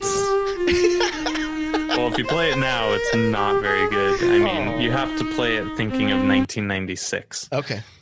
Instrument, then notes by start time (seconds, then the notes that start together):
viola
0.01 G4
0.55 F4
1.12 D#4
2.24 C5
2.79 A#4
3.36 G4
3.64 G#4
3.91 G4
4.20 F4
4.47 D#4
5.89 C4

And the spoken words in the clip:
You know? well if you play it now it's not very good. I mean Oh. you have to play it thinking of 1996 Okay,